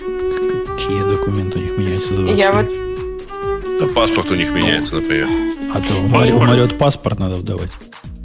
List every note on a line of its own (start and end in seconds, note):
0.00 0.65 F#4
0.66 1.29 G4
1.29 3.25 F#4
3.29 3.61 G4
3.62 3.94 F#4
3.95 4.22 E4
4.22 4.88 D4
4.92 5.56 E4
5.56 6.21 C#4
6.23 6.88 D4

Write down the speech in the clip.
Какие документы у них меняются за 20 Я лет? вот да, паспорт у них меняется, ну, например. А что, в Мариот паспорт надо вдавать?